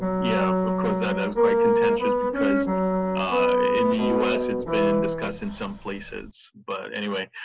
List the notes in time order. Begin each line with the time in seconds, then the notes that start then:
0.00 F#3
1.35 A#3
1.98 B3
2.32 C#4
2.66 F#3
3.29 B3
3.97 B2
4.65 E3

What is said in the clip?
yeah of course that is quite contentious because uh, in the U.S., it's been discussed in some places, but anyway,